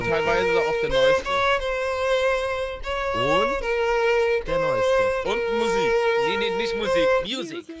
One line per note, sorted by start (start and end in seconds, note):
0.00 0.90 A#4
0.90 1.20 C5
1.24 1.59 C#5
1.59 2.80 C5
2.83 3.61 C#5
3.61 4.41 A#4
4.46 5.24 C5
5.24 6.83 A#4
6.83 7.23 C5